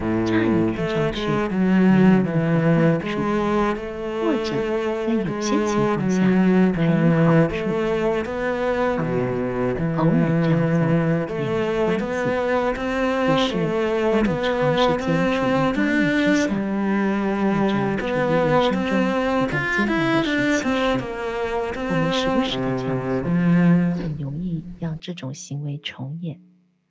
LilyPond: \new Staff \with { instrumentName = "cello" } { \time 4/4 \tempo 4 = 80 a,4 a8 gis8 fis4 e4 | gis4 a2 gis4 | fis4 e4 a4 b4 | b,4 e2 a4 |
b4 c'4 a4 b4 | c'4 d'4 g2 | b4 c'4 f'8 e'8 d'8 c'8 | ais4 c'4 c4 f4 | }